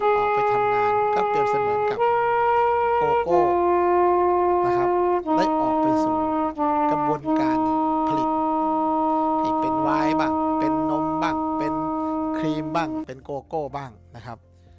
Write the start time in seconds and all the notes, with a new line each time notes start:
0.00 G#4
1.96 A#4
3.25 F4
5.22 D#4
6.53 D4
7.19 D#4